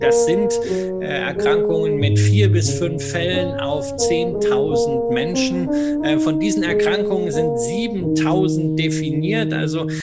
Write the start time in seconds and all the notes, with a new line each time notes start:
0.00 A#3
0.67 F#3
1.36 G#3
1.99 G#2
2.65 C#3
3.32 C#4
3.98 A#3
4.33 G#3
4.70 A#3
5.33 C4
5.66 D4
5.99 D#4
6.67 G#3
7.32 A#3
8.01 D#3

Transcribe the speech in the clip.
das sind Erkrankungen mit vier bis fünf Fällen auf 10.000 Menschen. Äh, von diesen Erkrankungen sind 7.000 definiert, also